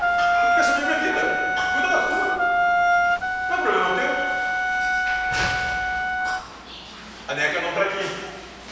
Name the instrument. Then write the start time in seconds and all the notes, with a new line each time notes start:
clarinet
0.00 F5
0.81 F#5
2.37 F5
3.20 F#5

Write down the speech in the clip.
Tu quer saber minha vida? Cuida da tua. Não é problema teu. A Neca não está aqui.